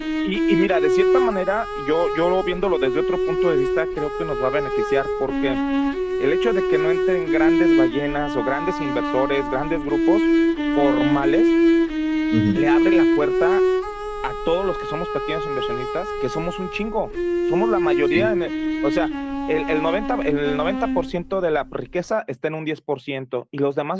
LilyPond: \new Staff \with { instrumentName = "viola" } { \time 4/4 \tempo 4 = 91 dis'8 e'8 fis'4 gis'2 | fis'2 gis'2 | cis'4 fis'2 e'4 | d'2. e'4 |
d'4 e'4 dis'4 e'4 | fis'4 gis'2.~ | gis'2 f'2 | dis'4 cis'2 c'4 | }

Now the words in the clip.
Y, y, mira, de cierta manera, yo, yo viéndolo desde otro punto de vista, creo que nos va a beneficiar porque el hecho de que no entren grandes ballenas o grandes inversores, grandes grupos formales, le abre la puerta a todos los que somos pequeños inversionistas, que somos un chingo. Somos la mayoría, en o sea, el, el, 90, el 90% de la riqueza está en un 10% y los demás